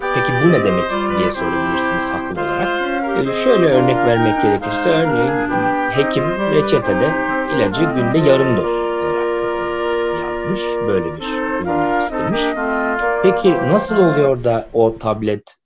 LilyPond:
<<
  \new Staff \with { instrumentName = "flute" } { \time 4/4 \tempo 4 = 134 g''4 dis''4 d''4 c''4~ | c''4~ c''16 f''2 dis''8.~ | dis''16 f''4 g''4 f''4.~ f''16~ | f''16 g''4 dis''4 d''4 c''8.~ |
c''4~ c''16 dis''2 d''8.~ | d''1~ | d''4 c''4 f''4 dis''4~ | dis''4 d''4 c''2 | }
  \new Staff \with { instrumentName = "oboe" } { \time 4/4 d''4. c''4 b'8 g'4~ | g'4~ g'16 c''4. ais'8 c''8.~ | c''16 ais'2 c''4 ais'8 gis'16~ | gis'16 g'4. c''4 b'8 g'8.~ |
g'4~ g'16 f'8 g'8 a'4 ais'8.~ | ais'1~ | ais'4 a'4 ais'4 a'8 g'8 | f'2 g'4 f'4 | }
  \new Staff \with { instrumentName = "clarinet" } { \time 4/4 g'2 f'4 e'4~ | e'4~ e'16 f'4. g'8 gis'8 g'16~ | g'16 f'4 dis'8 d'8 dis'4 d'8.~ | d'4~ d'16 dis'8 f'8 g'4 dis'8.~ |
dis'8. d'8 c'4 f'4.~ f'16~ | f'1~ | f'4 dis'4 f'4 dis'8 d'8 | c'4 ais2 a4 | }
  \new Staff \with { instrumentName = "bassoon" } { \time 4/4 b4 c'4 g4 c4~ | c4~ c16 gis4 cis'4 c'8.~ | c'16 d'4 dis'4 gis4 ais8.~ | ais16 b4 c'4 g4 c8.~ |
c16 c'8 ais8 a8 g8 f4 ais8.~ | ais1~ | ais4 c'4 d'4 c'8 ais8 | a4 ais4 e4 f4 | }
>>